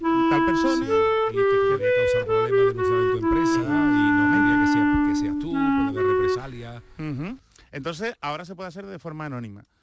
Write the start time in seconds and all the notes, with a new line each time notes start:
0.00 E4
0.85 A4
1.33 G4
1.79 B4
2.26 A4
2.48 G4
2.74 F#4
3.18 E4
3.63 D4
5.48 C#4
5.92 F#4